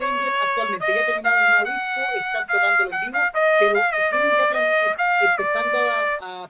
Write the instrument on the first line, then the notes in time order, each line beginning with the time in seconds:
trumpet
0.00 C#5
0.80 D#5
1.24 F5
1.64 F#5
2.48 F5
2.91 F#5
3.13 F5
3.34 D#5
3.74 F5
3.91 D#5
4.12 D5
4.53 D#5
4.97 F5
5.37 D5